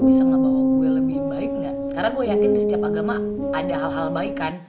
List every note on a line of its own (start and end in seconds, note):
0.00 1.11 C4
1.11 2.24 C#4
2.25 3.37 G#3
3.37 4.50 C#4